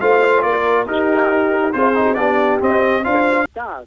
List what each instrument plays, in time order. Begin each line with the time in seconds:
0.00 tuba A3, trombone F4, horn C5, trumpet F5
0.42 tuba A#3, horn A#4, trumpet D5
0.86 tuba D#4, trombone D#4, horn G4, trumpet A#4
1.72 tuba C4, trombone F4, horn G#4, trumpet C5
1.94 trombone D#4
2.14 tuba B3, trombone D4, horn G4, trumpet D5
2.60 trombone C4, tuba C4, trumpet D#5
3.04 tuba D4, trombone F4, horn C5, trumpet F5